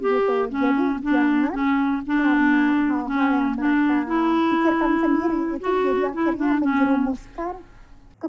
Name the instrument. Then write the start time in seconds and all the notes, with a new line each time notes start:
clarinet
0.00 G4
0.49 C#4
1.02 D4
1.51 C#4
2.06 D4
3.05 C#4
3.57 D4
4.06 E4
5.60 F#4
6.12 E4
6.36 D4
6.61 C#4